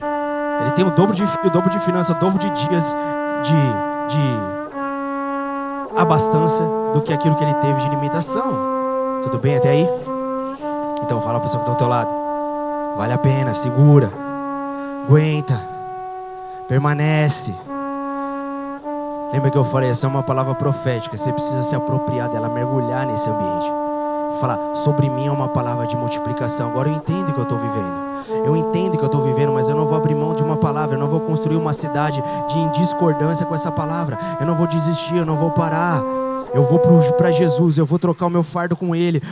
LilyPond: \new Staff \with { instrumentName = "trombone" } { \time 4/4 \tempo 4 = 51 d'4 e'4 d'2 | cis'4 a4 d'4 c'4 | b8 c'8 d'2. | cis'4 fis'2 cis'4 |
d'4 e'4 d'2~ | d'2. cis'4 | a2. d'4~ | d'4 e'4 d'8 c'8 b4 | }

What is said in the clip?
Ele tem o dobro de filho, o dobro de finança, o dobro de dias de, de abastança do que aquilo que ele teve de limitação. Tudo bem até aí? Então, fala a pessoa que está ao teu lado. Vale a pena, segura, aguenta permanece. Lembra que eu falei, essa é uma palavra profética, você precisa se apropriar dela, mergulhar nesse ambiente. e falar: sobre mim é uma palavra de multiplicação. Agora eu entendo que eu estou vivendo. Eu entendo que eu estou vivendo, mas eu não vou abrir mão de uma palavra. Eu não vou construir uma cidade de discordância com essa palavra. Eu não vou desistir, eu não vou parar. Eu vou para Jesus, eu vou trocar o meu fardo com Ele.